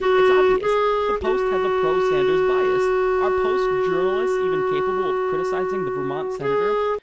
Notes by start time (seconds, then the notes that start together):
0.00 F#4
0.60 G#4
1.21 F#4
6.40 G#4